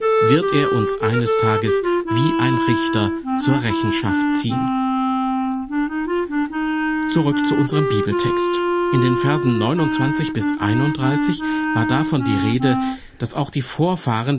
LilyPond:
\new Staff \with { instrumentName = "clarinet" } { \time 4/4 \tempo 4 = 148 a'4 g'4. a'16 ais'16 a'4 | g'8 f'8 e'2. | c'8 d'8 e'4 d'4 c'4~ | c'2 d'8 dis'8 f'8 d'8 |
dis'2 d'4 g'4 | f'1 | dis'4. d'8 dis'4 d'4 | dis'2 cis'4 c'4 | }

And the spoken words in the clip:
wird er uns eines Tages wie ein Richter zur Rechenschaft ziehen. Zurück zu unserem Bibeltext. In den Versen 29 bis 31 war davon die Rede, dass auch die Vorfahren